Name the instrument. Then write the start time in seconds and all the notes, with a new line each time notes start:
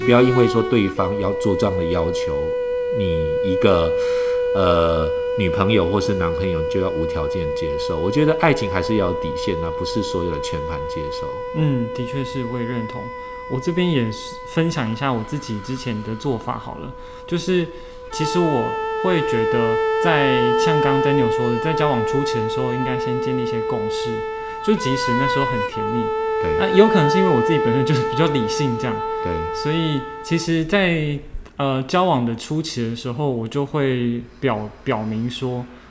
violin
0.00 F#4
0.96 B4
18.10 A4
24.76 B4
25.71 A4